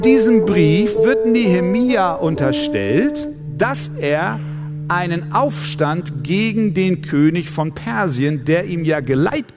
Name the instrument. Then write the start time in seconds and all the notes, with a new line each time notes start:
tuba
0.01 A3
0.49 G#3
0.94 A3
1.43 B3
1.87 C#4
2.36 D4
3.28 D3